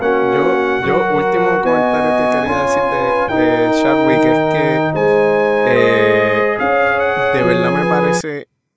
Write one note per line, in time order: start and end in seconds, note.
0.00 0.82 A#3
0.00 0.82 C#4
0.00 0.84 F#4
0.00 1.65 F#5
0.82 1.63 F#3
0.82 2.46 F#4
0.82 1.66 A#4
1.63 2.46 B3
1.63 2.48 D#5
1.63 3.28 G#5
2.46 3.28 C#4
2.46 3.30 F4
2.46 2.89 C#5
2.89 3.29 B4
3.28 4.10 D#4
3.28 5.76 D#4
3.28 4.92 A#4
3.28 4.92 G5
4.10 4.92 D#3
4.92 6.58 G#3
4.92 6.57 C5
4.92 5.75 G#5
5.75 8.21 G#4
5.75 6.57 D#5
6.59 7.40 C#4
6.59 7.80 C#5
6.59 6.99 F5
6.99 7.38 F#5
7.38 8.21 F3
7.38 8.20 G#5
7.80 8.21 B4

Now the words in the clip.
Yo, yo, último comentario que quería decir de, de Chadwick es que eh, de verdad me parece